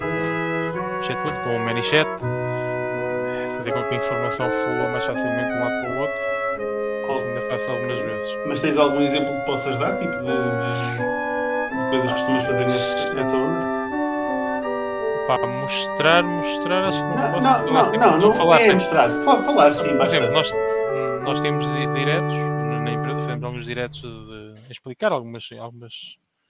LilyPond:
<<
  \new Staff \with { instrumentName = "trumpet" } { \time 4/4 \tempo 4 = 82 e''4 cis''2 b'4~ | b'4 e''4 fis''4 gis''8 fis''8 | e''4 dis''2. | f''2 fis''4 gis''4 |
a''4 g''4 a''2 | ais''2 a''2~ | a''4 g''4 fis''4 e''4~ | e''4 d''2. | }
  \new Staff \with { instrumentName = "horn" } { \time 4/4 b'2 ais'4 fis'4~ | fis'4 cis''4 c''8 cis''8 dis''4 | cis''4 c''2. | cis''2. b'4 |
c''8 d''4. e''4 d''4~ | d''1~ | d''8 cis''8 b'4 a'8 d''4. | cis''4 a'2. | }
  \new Staff \with { instrumentName = "trombone" } { \time 4/4 gis'4 fis'4. e'8 dis'4~ | dis'4 gis'4 a'4 gis'4~ | gis'1~ | gis'2 cis'4 d'4 |
e'8 fis'8 g'2 fis'4 | g'2. fis'4 | e'4 d'8 e'8 fis'4 b'4 | a'8 g'8 fis'2. | }
  \new Staff \with { instrumentName = "tuba" } { \time 4/4 e4 fis2 b,4 | b4 cis'4 dis'8 cis'8 c'4 | cis'4 gis2. | cis'4. b8 ais4 b4 |
c'4 b4 c'4 d'8 c'8 | b8 a8 g4 d'4 d4 | a4 b8 cis'8 d'4 gis4 | a4 d2. | }
>>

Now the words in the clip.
com Chatbot, com o ManyChat, eh, fazer com que a informação flua mais facilmente de um lado para o outro. Isso ainda faço algumas Ok. vezes. Mas tens algum exemplo que possas dar, tipo de, de, de coisas que costumas fazer nesse, nessa onda? Opa, mostrar, mostrar, acho que não, Não, posso. não, não, não, não falar é mostrar. Falar, falar sim, Por basta. exemplo, nós, nós temos di- diretos na empresa, fazemos alguns diretos de, explicar algumas, algumas,